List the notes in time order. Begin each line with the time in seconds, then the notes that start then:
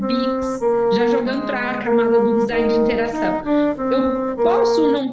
0.00 C4
0.60 A#3
1.25 G#3
1.84 A#3
2.50 D#3
3.11 D#4
3.44 D4
3.76 C4
4.36 A#3